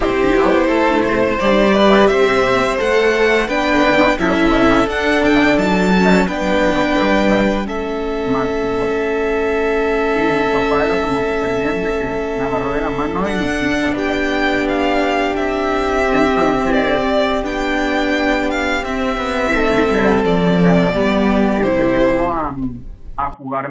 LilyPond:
<<
  \new Staff \with { instrumentName = "violin" } { \time 4/4 \tempo 4 = 86 c''2 d''4 e''4 | fis''4 g''4 e''4 fis''8 g''8 | a''4 g''2 e''4~ | e''1~ |
e''2. fis''4 | g''4 f''4 e''2 | d''4 g''4. f''8 e''4~ | e''4 d''2 c''4 | }
  \new Staff \with { instrumentName = "violin" } { \time 4/4 g'4 a'8 c''4 b'8 c''4~ | c''4 b'4 a'2~ | a'4 b'2 a'4~ | a'1~ |
a'1 | g'1~ | g'1 | a'2 g'2 | }
  \new Staff \with { instrumentName = "viola" } { \time 4/4 e'2 g'2 | a'4 d'4 e'4 d'4~ | d'8 cis'8 d'2 cis'4~ | cis'1~ |
cis'2. d'4~ | d'2. c'4~ | c'4 d'2 c'4~ | c'2 b4 e'4 | }
  \new Staff \with { instrumentName = "cello" } { \time 4/4 c'8 b8 a4 g4 c'4 | a4 b4 cis'4 d'4 | fis4 b4 g4 a4~ | a1~ |
a2. d'4 | b2 c'2~ | c'4 b2 c'8 b8 | a8 g8 f4 g4 c4 | }
>>